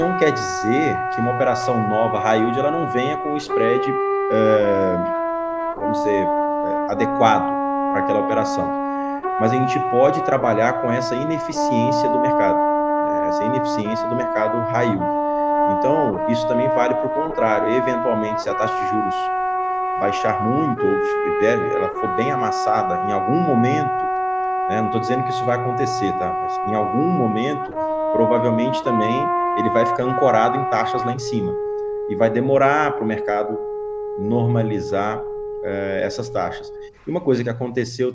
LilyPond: \new Staff \with { instrumentName = "trombone" } { \time 4/4 \tempo 4 = 52 fis'2. g'4 | e'4 d'4 cis'2 | fis'4 e'4 d'2 | e'4 d'4 dis'4 e'4 |
fis'2 gis'4 fis'4~ | fis'1 | dis'4 f'4 fis'4 gis'4~ | gis'1 | }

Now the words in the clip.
não quer dizer que uma operação nova high yield ela não venha com um spread é, vamos dizer, é, adequado para aquela operação. Mas a gente pode trabalhar com essa ineficiência do mercado, né? essa ineficiência do mercado high yield. Então, isso também vale para o contrário. Eventualmente, se a taxa de juros baixar muito, ou ela for bem amassada em algum momento, né? não estou dizendo que isso vai acontecer, tá? Mas em algum momento, provavelmente também ele vai ficar ancorado em taxas lá em cima. E vai demorar para o mercado normalizar eh, essas taxas. E uma coisa que aconteceu